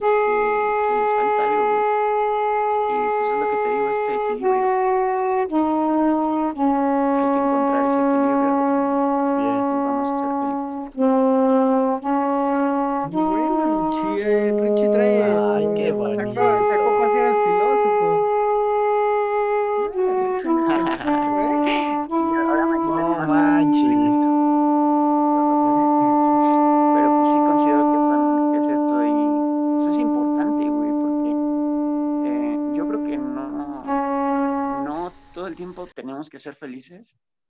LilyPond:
\new Staff \with { instrumentName = "saxophone" } { \time 4/4 \tempo 4 = 55 gis'1 | fis'4 dis'4 cis'2~ | cis'2 c'4 cis'4 | dis'4 gis2 gis'4~ |
gis'2~ gis'16 fis'8 e'8 d'8.~ | d'16 e'4 d'2~ d'8.~ | d'1~ | d'2. cis'4 | }